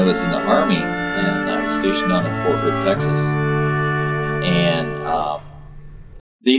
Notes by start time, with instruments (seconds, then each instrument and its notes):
0.00 double bass A3, cello C#4, trumpet A4, oboe F5
0.36 double bass G3, oboe E5
0.73 double bass F3, cello D4, oboe F5
1.12 double bass G3
1.45 double bass A3, oboe E5
1.86 oboe D5
2.20 double bass A2, cello C#4, oboe E5
2.60 trumpet G4
2.93 double bass D3, cello A3, trumpet F#4, oboe D5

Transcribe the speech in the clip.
was in the army, and I was stationed down in Fort Hood, Texas, and um, they